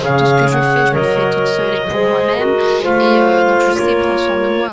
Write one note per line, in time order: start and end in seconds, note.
0.00 0.95 C#3
0.00 0.92 G#4
0.00 1.89 C#5
0.00 0.50 F5
0.51 0.94 F#5
0.92 1.88 F#3
0.92 1.85 A#4
0.92 2.81 D#5
1.89 2.83 G#3
1.89 2.38 G#4
1.89 2.37 C5
2.37 2.82 F#4
2.37 2.82 A#4
2.82 3.77 A3
2.82 4.69 F4
2.82 3.75 C5
2.82 3.75 F5
3.75 4.69 A#3
3.75 4.69 A#4
3.75 4.69 C#5